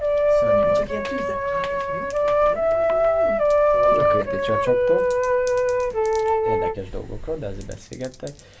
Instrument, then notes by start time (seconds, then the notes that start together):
flute
0.00 D5
0.87 C#5
2.12 D5
2.55 E5
3.39 D5
4.25 C#5
4.65 B4
5.93 A4